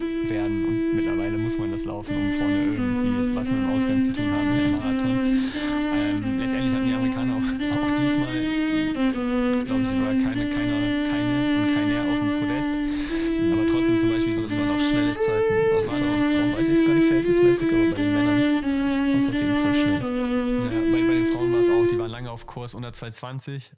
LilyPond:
\new Staff \with { instrumentName = "viola" } { \time 4/4 \tempo 4 = 87 e'2. d'4 | b4 c'4 d'4 c'4 | d'4 c'2 d'4 | dis'4 c'16 b8. c'4 d'4~ |
d'2. e'4~ | e'4 d'4 a'4 d'4 | e'4 f'8 e'8 d'4 cis'4 | d'4 b4 e'4 f'4 | }